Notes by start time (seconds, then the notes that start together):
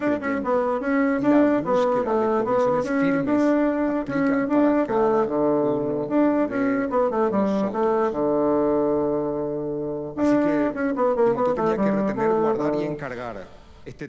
0.00 D4
0.20 C#4
0.44 B3
0.80 C#4
1.22 D4
1.64 B3
2.04 A3
2.44 B3
2.83 C#4
3.24 D4
4.08 C#4
4.48 D4
4.87 A3
5.27 D3
6.08 D4
6.48 C#4
6.90 B3
7.10 A3
7.30 G3
7.72 A3
8.11 D3
10.15 D4
10.74 C#4
10.95 B3
11.15 A#3
11.35 B3
11.55 A3
11.76 G3
12.15 A3
12.55 D3